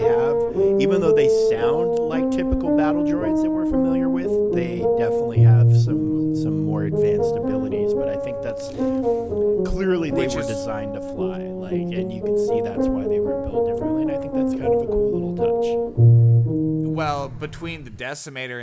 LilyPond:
\new Staff \with { instrumentName = "tuba" } { \time 4/4 \tempo 4 = 113 ais4 g4 a4 ais4 | c'4 d'4 dis'4 c'4 | gis8 f8 ais4 ais,4 dis4~ | dis4 gis8 ais8 c'8 gis8 cis'4~ |
cis'8 c'8 ais8 gis8 fis4 cis'4~ | cis'4 fis4 f8 fis8 gis8 ais8 | c'8 gis8 cis'8 ais8 dis'8 cis'8 c'8 ais8 | gis8 f8 ais4 ais,4 dis4 | }